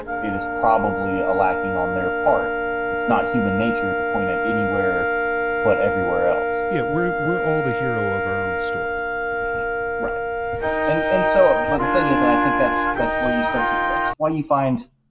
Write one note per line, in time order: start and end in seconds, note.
0.00 10.59 A#3
0.00 10.59 D4
0.00 14.13 A#4
0.00 10.60 F5
10.60 11.78 D#4
10.60 11.78 G5
11.78 12.96 D4
11.78 12.96 F4
11.78 12.94 G#5
12.94 13.55 D#4
12.94 14.13 D#4
12.94 14.12 G5
13.56 14.13 F4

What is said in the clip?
it is probably a lacking on their part. It's not human nature to point at anywhere but everywhere else. Yeah, we're we're all the hero of our own story. Right. And and so but the thing is and I think that's that's where you start to that's why you find